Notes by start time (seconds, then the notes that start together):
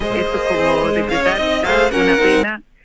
0.00 G#3 G#4 C5 D#5
0.27 A#3
0.55 C4
0.82 G#3
1.09 C#4 C#5 F5
1.23 D#5
1.34 C4 D#4 D#5
1.64 A3 G#4 C5 F5
1.90 A#3 C#4 A#4 F#5
2.18 C4 D#4